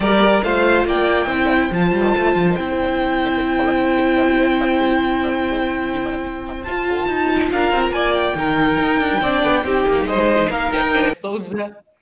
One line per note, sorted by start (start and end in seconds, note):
0.00 0.41 G3
0.00 0.42 G4
0.00 0.44 A#4
0.00 0.43 D5
0.43 0.85 A3
0.43 1.28 F4
0.43 0.86 C5
0.43 0.86 F5
0.85 1.26 A#3
0.85 1.27 D5
0.85 1.73 G5
1.26 1.69 C4
1.26 1.71 E4
1.26 7.49 C5
1.71 1.92 F3
1.71 2.57 F4
1.71 2.55 A5
1.92 2.13 G3
2.17 2.35 A3
2.35 2.56 F3
2.55 6.65 C4
2.55 6.64 E4
2.55 6.62 G5
6.63 7.07 F4
6.63 8.36 F4
6.63 7.49 A5
7.07 7.50 D#4
7.51 7.71 D4
7.51 7.94 A#4
7.51 7.82 F5
7.71 7.90 C4
7.82 7.92 A#5
7.90 8.33 A#3
7.90 8.37 D5
7.90 8.14 G#5
8.14 10.06 G5
8.35 8.78 D#3
8.35 9.21 D#4
8.35 9.21 A#4
8.79 8.99 D#4
8.99 9.21 D4
9.21 9.42 C4
9.21 9.63 D4
9.21 9.64 D5
9.43 9.64 B3
9.63 9.85 C4
9.63 10.91 D#4
9.63 10.07 G4
9.87 10.05 A#3
10.05 10.48 G#3
10.05 10.50 C5
10.05 10.49 D#5
10.49 10.71 A#3
10.49 11.13 A#4
10.49 10.72 F5
10.71 11.13 D#4
10.71 11.13 G5
10.94 11.13 D4